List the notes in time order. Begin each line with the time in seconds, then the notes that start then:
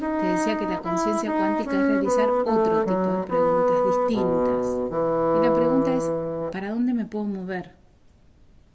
0.00 D#4
0.84 E4
1.25 D#4
1.65 C#4
2.03 B3
2.45 A3
2.85 F#3
3.28 B3
4.12 B2
4.89 E3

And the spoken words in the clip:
te decía que la conciencia cuántica es realizar otro tipo de preguntas distintas. Y la pregunta es, ¿para dónde me puedo mover?